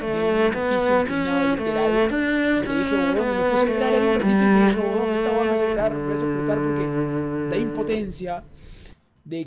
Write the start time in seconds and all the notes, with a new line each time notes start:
0.00 A3
0.53 B3
1.09 C#4
1.57 A3
2.10 D4
2.66 C#4
3.17 B3
3.67 A3
4.22 G3
4.73 A3
5.79 D3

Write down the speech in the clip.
de un piso inclinado literal. Y te dije, huevón, y me puse a llorar ahí un ratito y te dije, huevón, esta huevón me hace llorar, me hace explotar porque da impotencia de